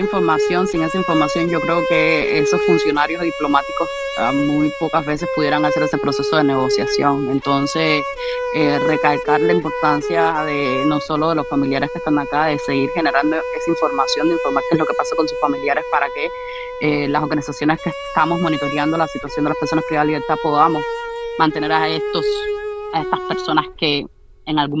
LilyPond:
\new Staff \with { instrumentName = "violin" } { \time 4/4 \tempo 4 = 81 gis'4 cis''4 c''4 gis'4 | cis''2. c''4 | gis'2 cis''4 b'4~ | b'8 a'8 b'8 gis'8 cis''4 b'4~ |
b'1~ | b'1 | cis''2 b'4 ais'4~ | ais'4 gis'2 fis'4 | }